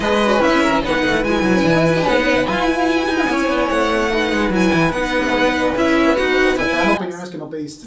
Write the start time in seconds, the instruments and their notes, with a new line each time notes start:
0.00 cello G#3, viola G#4, violin B4 D#5
0.24 viola F#4
0.39 cello C#4, viola E4, violin E5
0.62 violin A#4
0.83 cello B3, viola D#4, violin B4 F#5
1.05 cello A3
1.24 cello G#3, viola E4, violin G#5
1.41 cello F#3
1.63 cello E3
2.05 cello B3, viola D#4, violin F#5
2.47 viola E4, cello E4, violin G#5
3.08 cello D#4
3.29 cello C#4, violin C#5
3.48 cello B3
3.69 cello A3, violin F#5
4.10 viola D#4, violin B4
4.31 cello G#3
4.49 cello F#3, viola E4, violin G#5
4.73 cello E3
4.92 cello B3, viola D#4, violin F#5
5.76 cello C#4, viola E4, violin E5
6.15 cello D#4, viola F#4, violin F#5
6.57 cello E4, viola E4, violin G#5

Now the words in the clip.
pasó? Sí, Sí. Como proteger tu Y relación. luego es como Sí. de que, ay, güey, yo lo conocí y era bien fuckboy. O sea, es como de, Ah, sí. güey, neta, O no sea, te te dan opiniones que no pediste.